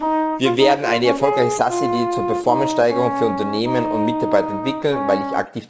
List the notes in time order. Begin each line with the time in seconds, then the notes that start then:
0.00 D#4
0.41 F4
0.57 D#4
0.81 F4
1.01 C#4
1.19 G#4
1.66 F4
2.43 D#4
2.85 C#4
3.62 D#4
4.87 C#4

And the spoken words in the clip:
wir werden eine erfolgreiche SAS-Idee zur Performance-Steigerung für Unternehmen und Mitarbeiter entwickeln, weil ich aktiv